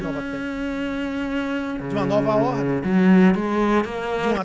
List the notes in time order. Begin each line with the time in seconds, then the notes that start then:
0.00 C#4
1.79 C#3
2.84 F#3
3.34 G#3
3.84 A#3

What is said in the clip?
nova terra. De uma nova ordem de uma